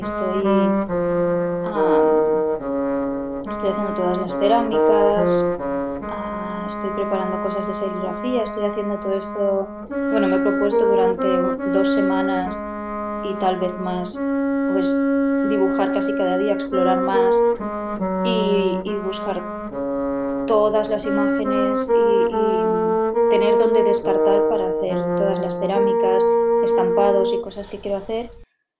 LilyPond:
\new Staff \with { instrumentName = "bassoon" } { \time 4/4 \tempo 4 = 70 gis8 g8 f4 dis4 cis4 | gis4 cis8 dis8 f8 cis8 gis4~ | gis2.~ gis8 cis'8~ | cis'8 ais8 c'8 cis'4 gis4.~ |
gis8 cis'2. c'8 | ais8 gis8 fis4 gis4 cis4~ | cis8 cis'8 c'8 ais8 a4 ais4 | dis4 f4 ais2 | }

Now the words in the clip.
estoy, estoy haciendo todas las cerámicas, ah, estoy preparando cosas de serigrafía, estoy haciendo todo esto bueno, me he propuesto durante dos semanas y tal vez más, pues dibujar casi cada día, explorar más y, buscar todas las imágenes y, y tener donde descartar para hacer todas las cerámicas, estampados y cosas que quiero hacer.